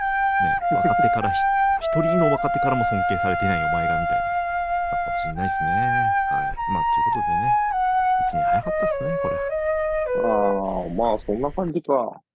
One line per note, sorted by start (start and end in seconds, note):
0.00 0.59 G5
0.59 1.19 F5
1.20 1.79 G5
1.81 2.37 E5
2.37 5.34 F5
5.34 6.53 G5
6.56 7.13 A#5
7.13 7.71 G#5
7.71 8.31 F#5
8.31 8.61 F5
8.62 8.91 D#5
8.91 9.49 C#5
9.49 10.06 D#5
10.06 10.65 B4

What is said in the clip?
ね、若手からひ、一人の若手からも尊敬されてないお前がみたいな、だったかもしれないですね。はい。まあ、ということでね、一年早かったっすね、これ。ああ、まあ、そんな感じか。